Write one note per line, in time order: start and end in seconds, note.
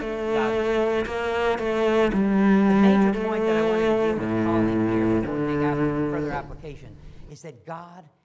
0.00 1.05 A3
1.05 1.58 A#3
1.58 2.11 A3
2.12 3.13 G3
3.13 4.17 A3
4.17 5.22 A2
5.25 6.31 D3